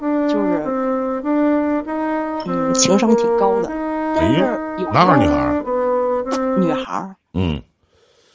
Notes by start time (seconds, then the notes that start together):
0.00 D4
0.64 C4
1.23 D4
1.86 D#4
2.46 C4
3.05 A#3
3.66 D#4
5.04 D4
5.64 B3
6.24 C4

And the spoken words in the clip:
就是嗯情商挺高的，但是有男孩儿女孩儿？女孩儿，嗯